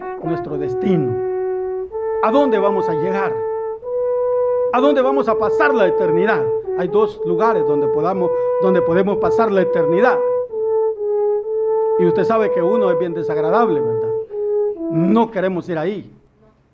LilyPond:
\new Staff \with { instrumentName = "horn" } { \time 4/4 \tempo 4 = 126 fis'8 f'8 fis'2. | a'1 | b'2 a'8 gis'8 a'4~ | a'2 fis'8 gis'8 a'4~ |
a'4 b'2 a'4 | b'2 a'4 gis'4 | a'2 b'4. a'8~ | a'2 gis'4 e'4 | }